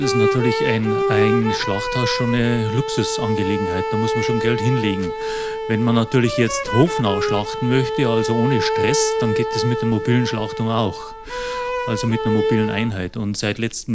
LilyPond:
\new Staff \with { instrumentName = "violin" } { \time 4/4 \tempo 4 = 149 g'4 a'4 g'4. a'8 | b'2 a'2~ | a'1~ | a'2.~ a'8 d''8 |
cis''8 b'8 a'8 gis'4 a'4.~ | a'1~ | a'1 | b'2 a'2 | }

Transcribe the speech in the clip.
ist natürlich ein eigenes Schlachthaus schon eine Luxusangelegenheit. Da muss man schon Geld hinlegen. Wenn man natürlich jetzt hofnah schlachten möchte, also ohne Stress, dann geht das mit der mobilen Schlachtung auch. Also mit einer mobilen Einheit. Und seit letztem